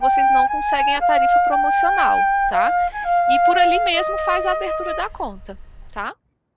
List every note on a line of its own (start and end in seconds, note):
0.00 0.47 G5
0.47 0.98 G#5
1.00 1.50 F5
1.50 2.51 G5
2.51 2.90 F5
2.92 3.04 G#5
3.04 3.92 F5
3.92 5.06 D#5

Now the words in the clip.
vocês não conseguem a tarifa promocional, tá? E por ali mesmo faz a abertura da conta, tá?